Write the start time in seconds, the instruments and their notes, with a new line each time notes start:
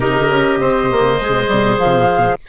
0.00 bassoon D#4, clarinet G4, oboe A#4, flute D#5
0.30 bassoon C#4
0.60 bassoon C4, oboe C5
0.91 bassoon A#3
1.20 bassoon G#3, clarinet G#4
1.48 bassoon G3
1.77 bassoon F3, flute F5